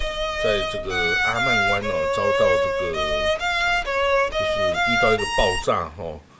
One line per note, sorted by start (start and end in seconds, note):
0.00 0.86 D#5
0.90 1.34 F#5
1.34 1.79 F5
1.82 2.93 C#5
2.93 3.38 D#5
3.39 3.84 F5
3.85 4.30 C#5
4.32 4.74 D#5
4.74 5.18 F5
5.18 5.63 A#5